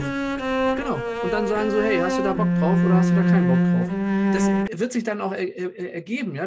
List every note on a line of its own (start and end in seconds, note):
0.00 0.39 C#4
0.39 0.77 C4
0.77 1.55 A#3
1.58 2.36 C4
2.36 3.88 F3
3.88 4.66 G3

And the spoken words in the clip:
Und, genau. Und dann sagen so, hey, hast du da Bock drauf oder hast du da keinen Bock drauf? Das wird sich dann auch er, er, ergeben, ja.